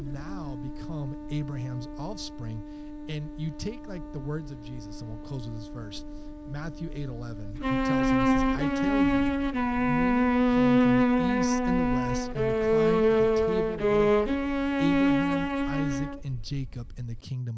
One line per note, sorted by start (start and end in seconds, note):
0.00 7.61 D4
7.61 8.57 C4
8.59 9.53 C#4
9.53 12.35 B3
12.35 13.77 A3
13.79 14.26 G#3
14.26 16.17 C#4